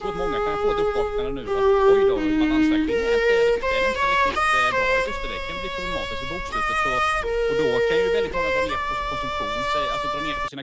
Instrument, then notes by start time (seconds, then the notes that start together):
viola
0.00 G#4
1.46 G4
2.16 D#4
2.88 A#4
3.61 C5
3.95 C#5
4.35 D#5
4.72 C5
5.06 C#5
6.51 D#5
7.22 A#4
8.33 C5
8.68 D5